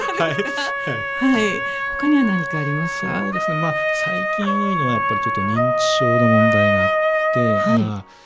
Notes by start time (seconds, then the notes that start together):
0.00 C#5
3.32 D#5
4.44 C#5
5.55 D#5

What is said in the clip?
はい、はい、他には何かありますか？そうですね。まあ最近多いのはやっぱりちょっと認知症の問題があって、はい、ま